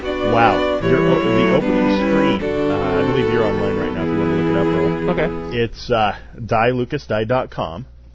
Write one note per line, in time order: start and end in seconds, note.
0.00 0.79 B3
0.00 0.82 D4
0.00 0.81 F#4
0.00 0.81 D5
0.81 1.20 E3
0.81 1.20 G3
0.81 1.60 E4
0.81 1.60 C#5
1.20 1.60 F#3
1.20 1.59 A3
1.59 2.39 G3
1.59 1.97 B3
1.59 2.00 D4
1.59 2.38 B4
1.97 2.36 C#4
1.97 2.40 E4
2.39 3.16 D3
2.39 2.80 D4
2.39 3.96 F#4
2.39 3.97 A4
2.80 3.19 C4
3.16 3.94 D#3
3.16 5.57 B3
3.94 5.52 E3
3.94 5.54 E4
3.94 5.57 G#4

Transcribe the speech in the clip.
wow, your o- the opening screen. Uh, I believe you're online right now. If you want to look it up, Earl, Okay. it's uh, dielucasdie.com.